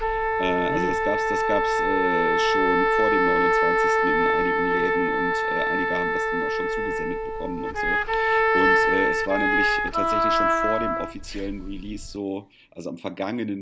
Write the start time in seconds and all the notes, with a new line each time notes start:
0.00 A4
7.74 G#4
8.07 A4
9.28 G#4
9.92 E4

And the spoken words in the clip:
Äh, also mhm. das gab es das gab's, äh, schon vor dem 29. in einigen Läden und äh, einige haben das dann auch schon zugesendet bekommen und so. Und äh, es war nämlich tatsächlich schon vor dem offiziellen Release so, also am vergangenen